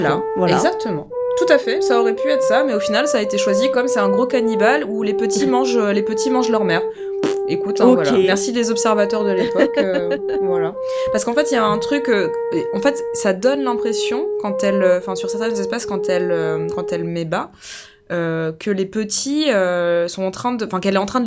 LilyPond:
\new Staff \with { instrumentName = "horn" } { \time 4/4 \tempo 4 = 112 a'2 b'4 g'4 | c''4 d''4 c''4 b'4 | a'4 g'2 a'4~ | a'4 g'2. |
ais'2~ ais'8 gis'8 g'4 | c''4 ais'2.~ | ais'4 gis'2 c''4 | ais'4. gis'2~ gis'8 | }